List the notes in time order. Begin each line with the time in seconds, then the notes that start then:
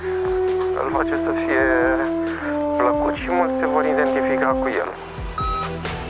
0.00 F#4
0.84 E4
2.40 D4
3.19 C4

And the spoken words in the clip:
îl face să fie plăcut și mulți se vor identifica cu el.